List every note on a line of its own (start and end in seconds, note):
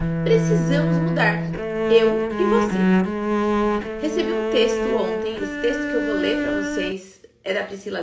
0.00 1.53 E3
1.57 2.31 A3
2.31 2.69 G#3
2.71 3.04 F#3
3.04 3.81 G#3
3.83 5.37 A3
5.38 6.92 D4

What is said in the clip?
Precisamos mudar, eu e você. Recebi um texto ontem, esse texto que eu vou ler para vocês é da Priscila